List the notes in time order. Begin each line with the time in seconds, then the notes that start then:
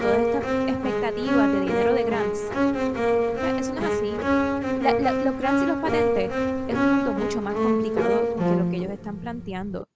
0.00 A#3
0.43 C4
0.83 G#3
1.25 C#4
1.68 A#3
2.10 G#3
2.53 C#4
2.73 C4
2.95 A#3
3.36 C4
3.79 G#3
4.21 C#4
4.62 C4
4.81 A#3
5.02 C4
5.42 C#4
5.88 A#3
6.30 C4
6.74 C#4
7.16 G#3
7.55 A3
8.00 A#3
8.38 F3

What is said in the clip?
todas estas expectativas de dinero de grants, eso no es así. los grants y los patentes es un mundo mucho más complicado que lo que ellos están planteando.